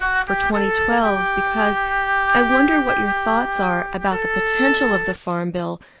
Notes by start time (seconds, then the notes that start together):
0.00 F#4
0.27 G4
0.52 A4
1.02 G4
4.11 A4